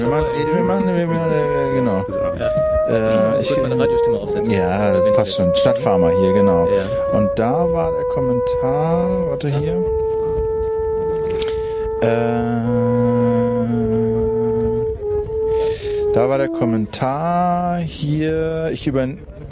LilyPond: \new Staff \with { instrumentName = "horn" } { \time 4/4 \tempo 4 = 114 ais'2 b'2 | cis''8 dis''4 cis''4 c''8 ais'4 | gis'8 ais'8 c''4 cis''4 b'4~ | b'4 cis''4 b'2~ |
b'2 a'2~ | a'1 | b'2 a'2~ | a'8 gis'8 a'4 gis'4 e'4 | }